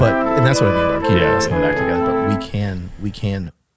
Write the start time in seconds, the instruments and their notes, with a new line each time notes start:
0.00 bassoon C4, clarinet E4, oboe G4, flute E5
0.24 oboe A4
0.49 bassoon G#3, oboe B4, flute D5
1.00 bassoon A3, oboe A4, flute C5
1.49 bassoon E3, clarinet D4, oboe G#4, flute B4
1.73 clarinet C4, flute A4
1.97 bassoon A2, oboe E4